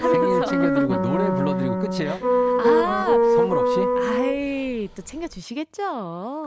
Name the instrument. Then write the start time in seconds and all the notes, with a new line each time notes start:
bassoon
0.00 B3
0.45 C#4
0.88 F#3
2.20 B3
2.61 A#3
2.84 G#3
3.05 A#3
3.47 B3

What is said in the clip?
생일 챙겨드리고 노래 불러드리고 끝이에요? 아, 선물 없이? 아이, 또 챙겨주시겠죠.